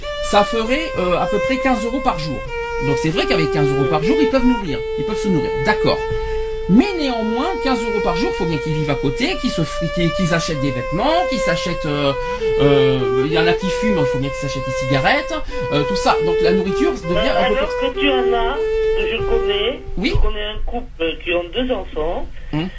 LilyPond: \new Staff \with { instrumentName = "violin" } { \time 4/4 \tempo 4 = 97 d''4 c''2. | ais'4 g'4. a'8 ais'8 a'8~ | a'2. ais'4~ | ais'2. d''4~ |
d''4 c''2~ c''8 b'8 | a'4 g'8 a'8 b'4 c''4~ | c''4 b'4 a'4 g'8 c''8~ | c''8 b'8 g'4 a'4 g'4 | }